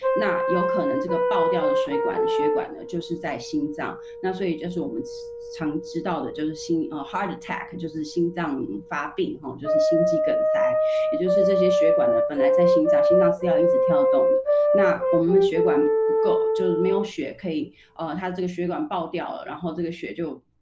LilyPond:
\new Staff \with { instrumentName = "horn" } { \time 4/4 \tempo 4 = 112 c''2 b'4 c''8 ais'8 | a'4 ais'2.~ | ais'1~ | ais'1~ |
ais'2 dis''2~ | dis''4 d''2 c''4 | d''4 c''2 d''4 | c''8 g'8 a'2. | }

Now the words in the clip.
那有可能这个爆掉的水管血管呢就是在心脏，那所以就是我们 常知道的就是心呃 heart attack 就是心脏发病哈，就是心肌梗塞，也就是这些血管呢本来在心脏，心脏是要一直跳动的，那我们血管不够，就是没有血可以呃，它这个血管爆掉了，然后这个血就。